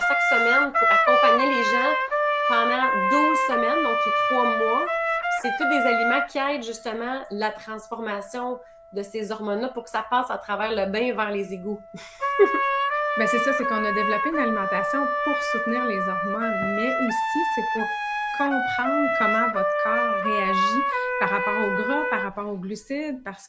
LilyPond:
\new Staff \with { instrumentName = "trumpet" } { \time 4/4 \tempo 4 = 86 f''4 e''8 d''8 c''4 d''4 | c''4 d''2 e''8 f''16 g''16 | f''4 e''2.~ | e''1~ |
e''4. cis''4 d''4 cis''8~ | cis''8 d''2. e''8~ | e''8 a''4 gis''4 fis''8 e''4 | d''4 cis''4 b'2 | }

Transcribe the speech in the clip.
chaque semaine pour accompagner les gens pendant 12 semaines, donc qui est trois mois. c'est tous des aliments qui aident justement la transformation de ces hormones-là pour que ça passe à travers le bain vers les égouts. Bien, c'est ça, c'est qu'on a développé une alimentation pour soutenir les hormones, mais aussi c'est pour comprendre comment votre corps réagit par rapport au gras, par rapport aux glucides, parce